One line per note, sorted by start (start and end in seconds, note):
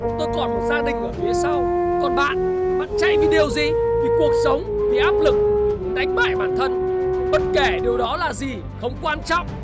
0.00 1.15 A#3
1.16 2.28 F4
2.28 2.85 F#4
2.88 3.46 G#4
3.47 4.63 A#4
4.64 5.77 G#4
5.77 8.08 F#4